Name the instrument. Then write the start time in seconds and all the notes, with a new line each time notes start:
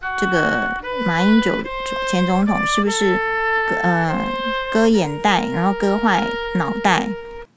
oboe
0.01 F#4
0.82 B4
1.63 C5
2.45 D5
2.86 A4
4.07 C5
4.93 A#4